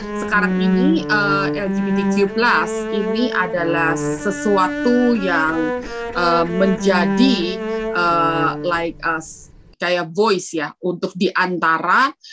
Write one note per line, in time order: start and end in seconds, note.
0.00 0.32 G#3
0.33 0.96 F#3
0.96 1.61 D3
1.64 2.28 G3
2.28 3.56 A3
3.56 4.18 D3
4.18 5.15 D4
5.16 5.48 C#4
5.50 5.82 B3
5.86 6.13 A#3
6.13 6.46 B3
6.47 6.79 A3
6.79 7.41 G3
7.41 8.05 A3
8.09 8.74 D3